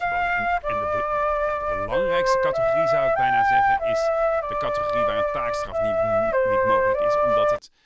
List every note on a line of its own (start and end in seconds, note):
0.00 0.61 F5
0.63 1.89 D5
1.90 2.52 C5
2.52 3.16 E5
3.16 3.79 G5
3.79 4.41 E5
4.41 5.67 D5
5.71 6.32 E5
6.32 6.93 C5
6.93 7.56 D5